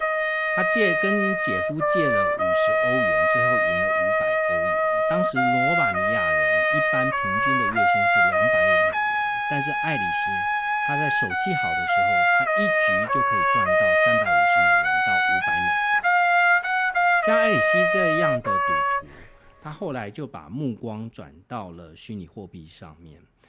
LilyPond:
\new Staff \with { instrumentName = "trumpet" } { \time 4/4 \tempo 4 = 101 dis''2. d''4 | dis''1~ | dis''4 f''4 dis''2 | cis''4 f''4 dis''4 gis''4~ |
gis''2. fis''4 | f''4 dis''4 cis''4 dis''4 | f''4 fis''4 gis''4 f''4 | fis''8 f''8 dis''2 cis''4 | }